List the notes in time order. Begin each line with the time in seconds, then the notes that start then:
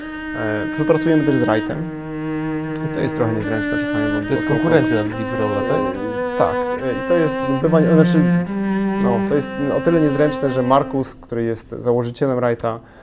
0.00 D#4
1.72 D#3
3.42 D4
4.22 D#4
5.12 C4
5.95 B3
6.79 C4
7.64 F3
8.45 G3
9.30 C4